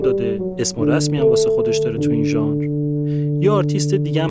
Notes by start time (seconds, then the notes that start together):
0.00 G3
0.38 F#3
0.77 D3
1.17 A3
1.97 D3